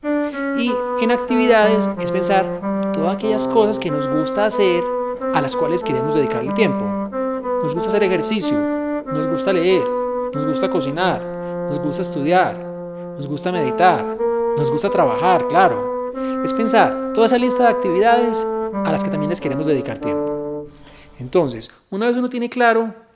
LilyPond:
\new Staff \with { instrumentName = "bassoon" } { \time 4/4 \tempo 4 = 93 d'8 cis'8 b4 a8 g8 f4 | g4 c4 c'4 b4 | c'8 b8 a4 g4 c'8 b8 | a4 d'4 c'4 b4 |
c'4 f2.~ | f4 a4 ais4 b4~ | b4 c'2 b4 | a4 g4 cis4 d4 | }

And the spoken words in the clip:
Y en actividades es pensar todas aquellas cosas que nos gusta hacer a las cuales queremos dedicarle tiempo. Nos gusta hacer ejercicio, nos gusta leer, nos gusta cocinar, nos gusta estudiar, nos gusta meditar, nos gusta trabajar, claro, es pensar toda esa lista de actividades a las que también les queremos dedicar tiempo. Entonces, una vez uno tiene claro